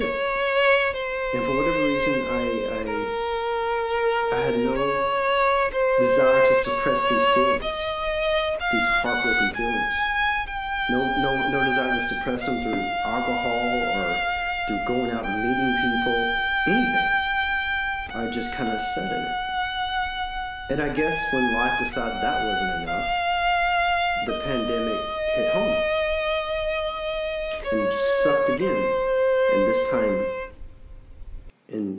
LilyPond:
\new Staff \with { instrumentName = "violin" } { \time 4/4 \tempo 4 = 63 cis''4 c''2 ais'4~ | ais'4 cis''4 c''4 cis''4 | dis''4 f''8 fis''8 gis''4 g''4~ | g''4 f''2. |
g''2. fis''4~ | fis''2 gis''4 fis''4 | f''4. dis''2~ dis''8~ | dis''4 cis''4 c''2 | }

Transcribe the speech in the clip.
it. And for whatever reason, I, I, I had no desire to suppress these feelings, these heartbroken feelings. No, no, no desire to suppress them through alcohol or through going out and meeting people, anything. I just kind of sat in it. And I guess when life decided that wasn't enough, the pandemic hit home and just sucked again. And this time in